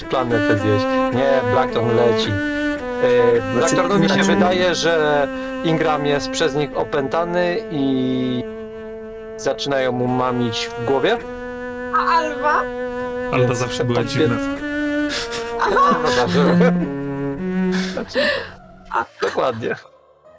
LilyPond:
\new Staff \with { instrumentName = "cello" } { \time 4/4 \tempo 4 = 107 e'8 d'8 c'4 b4 a4 | d'4 b4 c'4 g4 | c'1 | a1~ |
a2 ais2 | b1~ | b4 cis'4 d'4 ais4 | b4 f4 cis4 fis4 | }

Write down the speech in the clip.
planetę zjeść. Nie, Blackthorn leci. E, Blackthornowi się inaczej, wydaje, no. że Ingram jest przez nich opętany i zaczynają mu mamić w głowie. A Alwa? Alba Więc zawsze była dziwna. Albo zawsze. Znaczy, Dokładnie.